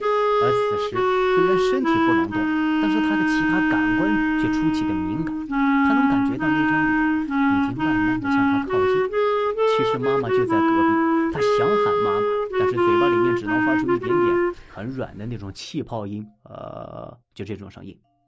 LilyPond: \new Staff \with { instrumentName = "clarinet" } { \time 4/4 \tempo 4 = 132 gis'2 fis'2 | e'4 dis'2.~ | dis'1 | cis'2 dis'2 |
cis'4 dis'4 cis'4 fis'4 | gis'4 a'4 gis'8 fis'8 e'4~ | e'4 gis'2~ gis'8 fis'8 | f'4. dis'4 f'16 fis'16 f'4 | }